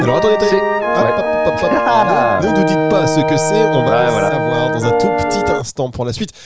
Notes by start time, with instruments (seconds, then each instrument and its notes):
0.00 tuba G3, trombone G4, horn D#5, trumpet A#5
0.44 tuba G#3
0.80 tuba A#3, trombone F4, trumpet G#5
1.24 trombone D#4
1.60 trombone F4, horn D5
2.41 tuba D#3, trombone D#4, horn A#4, trumpet G5
4.80 tuba A#3, trombone D4, trumpet F5
5.23 horn G#4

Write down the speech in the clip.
Alors attendez, attendez. C'est- Hop, ouais. hop, hop, hop. Ah. ne, ne nous dites pas ce que c'est, on va le voilà. savoir dans un tout petit instant pour la suite